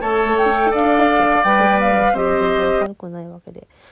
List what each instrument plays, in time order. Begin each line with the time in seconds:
0.00 bassoon A3, clarinet A4, oboe C#5, flute A5
0.37 flute G5
0.70 bassoon D4, oboe D5, flute F5
1.43 bassoon G3, clarinet B4, flute G5
1.80 flute F5
2.12 bassoon C4, clarinet G4, oboe C5, flute D#5